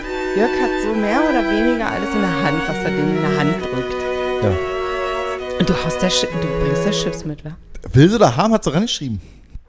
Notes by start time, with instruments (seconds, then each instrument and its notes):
0.00 cello D#4, viola F#4, violin B4 A5
0.92 cello E4, viola E4, violin G5
1.79 cello A#3, viola C#4, violin C#5 F#5
2.68 cello F#3, viola F#4, violin A#4
3.14 violin E5
3.59 cello B3, violin B4 D#5
4.50 cello A#3, violin C#5 E5
5.38 cello B3, violin B4 D#5
6.29 cello E3, viola G#4, violin C#5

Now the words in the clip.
Jörg hat so mehr oder weniger alles in der Hand, was er denen in der Hand drückt. Ja. Und du haust der du bringst der Chips mit, wa? Will sie da haben, hat sie rangeschrieben.